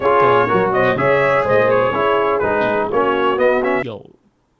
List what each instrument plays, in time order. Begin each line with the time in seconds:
0.00 tuba C#4, trombone F4, horn G#4, trumpet C#5
0.47 tuba F#3, trombone F#4, horn A#4
0.73 horn C5, trumpet D#5
0.95 tuba C#3, trombone G#4, horn C#5, trumpet E5
1.43 tuba G#3, horn C5, trumpet D#5
1.70 trumpet C#5
1.91 tuba C#4, trombone E4, horn G#4
2.38 tuba G#3, trombone D#4, trumpet B4
2.89 tuba A#3, trombone C#4, horn F#4, trumpet C#5
3.37 trombone B3, tuba B3, trumpet D#5
3.63 trombone C#4, trumpet E5